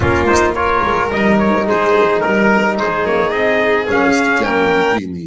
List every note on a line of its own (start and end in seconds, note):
0.00 0.82 A#3
0.00 0.28 C#4
0.00 0.55 F4
0.00 0.26 A#4
0.26 0.55 D#4
0.26 0.54 C5
0.54 1.11 F4
0.54 1.66 A#4
0.54 1.10 C#5
0.83 1.11 G#3
1.11 1.67 G3
1.11 3.87 D#4
1.11 1.38 D#5
1.38 1.66 C#5
1.66 2.22 G#3
1.66 2.22 G#4
1.66 2.20 C5
2.20 2.77 G3
2.20 2.76 A#4
2.20 2.77 A#4
2.77 3.05 G#3
2.77 4.44 G#4
2.77 3.06 C5
3.05 3.31 A#3
3.05 3.30 C#5
3.30 3.87 C4
3.30 3.85 D#5
3.87 4.98 C#4
3.87 4.45 C#4
3.87 4.43 F5
4.43 4.98 A#3
4.43 4.98 A#4
4.43 4.98 G5